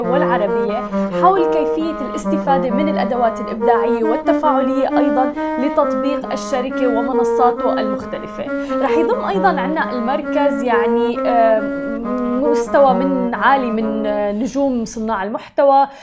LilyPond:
\new Staff \with { instrumentName = "bassoon" } { \time 4/4 \tempo 4 = 135 f4 ais8 gis8 g8 f8 dis4 | gis4 g8 f8 g4 gis4 | ais4 dis'8 d'8 c'4 d'4 | dis'4 c'4 gis4 cis'4 |
ais4 c'4 gis4 cis'8 c'8 | ais8 gis8 fis4 gis4 cis'4 | ais4 c'4 cis'4 gis4 | ais8 gis8 fis4 gis4 cis4 | }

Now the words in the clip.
والعربية حول كيفية الاستفادة من الأدوات الإبداعية والتفاعلية أيضا لتطبيق الشركة ومنصاته المختلفة. رح يضم أيضا عنا المركز يعني مستوى من عالي من نجوم صناع المحتوى.